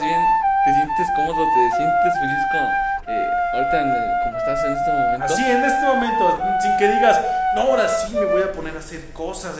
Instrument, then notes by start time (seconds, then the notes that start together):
flute
0.00 A5
0.42 G5
0.88 A5
1.07 G5
1.31 A5
1.72 F5
2.14 G5
3.05 F5
4.32 E5
4.74 F5
5.19 G5
6.04 A5
6.37 F#5
6.80 G5
7.21 F#5
7.65 E5
8.13 D5